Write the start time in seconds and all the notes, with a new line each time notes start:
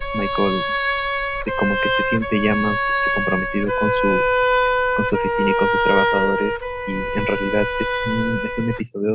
0.00 C#5
1.46 C5
2.21 C#5
3.67 B4
5.13 A#4
6.61 B4